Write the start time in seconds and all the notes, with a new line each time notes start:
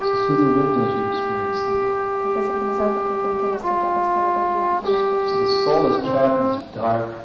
0.00 G4
3.62 F4
4.84 G4
6.02 C4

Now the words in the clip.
So through the windows you experience the world. Tehát ezeken az ablakokon keresztül tapasztalod a világ- világot. So the soul is trapped in this dark